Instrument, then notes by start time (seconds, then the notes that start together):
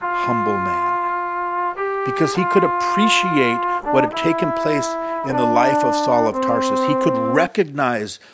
trombone
0.01 F4
1.76 G4
2.35 F4
3.84 D4
4.11 E4
5.31 D4
6.31 C4